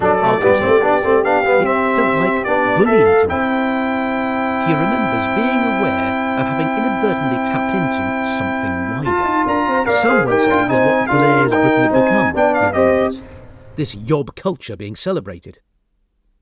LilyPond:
<<
  \new Staff \with { instrumentName = "trumpet" } { \time 4/4 \tempo 4 = 146 d''2. f''4 | e''2 d''4 e''8 f''8 | g''1~ | g''1~ |
g''1~ | g''2 a''4 ais''4 | f''4 g''4 gis''4 f''4 | g''4 gis''4 g''8 f''8 dis''4 | }
  \new Staff \with { instrumentName = "horn" } { \time 4/4 a'4 g'2.~ | g'2. c''4~ | c''1~ | c''1~ |
c''1~ | c''2. ais'8 c''8 | d''8 c''8 ais'4 c''4 ais'4~ | ais'4 c''4 d''4 c''4 | }
  \new Staff \with { instrumentName = "trombone" } { \time 4/4 d'8 a8 b8 c'8 d'8 c'8 d'8 b8 | c'2 d'4 a'4 | e'1~ | e'1~ |
e'1~ | e'2 f'2 | ais'8 gis'8 g'8 f'8 dis'4 f'4 | dis'2 d'4 g'4 | }
  \new Staff \with { instrumentName = "tuba" } { \time 4/4 fis4 g8 a8 b8 a8 b8 g8 | c'2 b4 a4 | c'1~ | c'1~ |
c'1~ | c'2 f'8 dis'8 d'8 c'8 | ais4 dis'8 d'8 c'4 d'4 | dis'4 c'4 b4 c'4 | }
>>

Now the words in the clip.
argues Humphries. It felt like bullying to me. He remembers being aware of having inadvertently tapped into something wider. Someone said it was what Blair's Britain had become, he remembers. This yob culture being celebrated.